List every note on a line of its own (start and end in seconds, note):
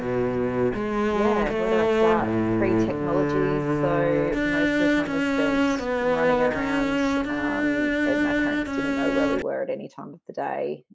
0.00 0.72 B2
0.74 1.46 G#3
1.48 2.19 A3
2.19 2.88 A2
2.88 4.32 D3
4.33 5.05 D4
5.06 5.78 C#4
5.78 6.51 B3
6.54 7.25 C#4
7.25 8.66 D4
8.66 9.38 C#4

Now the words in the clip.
Yeah, where do I start? Pre technology. So most of the time was spent running around, um, and my parents didn't know where we were at any time of the day.